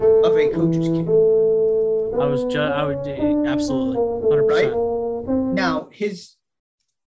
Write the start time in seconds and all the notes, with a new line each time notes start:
0.00 A3
0.53 E3
1.06 A3
2.12 B3
2.64 C#4
3.18 D4
3.68 C4
3.94 A#3
4.22 A3
4.71 A#3
5.27 C4